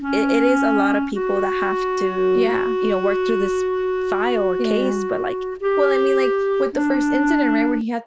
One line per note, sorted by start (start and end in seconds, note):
0.00 1.11 C#4
1.12 5.57 F#4
5.60 6.71 G4
6.72 7.81 D4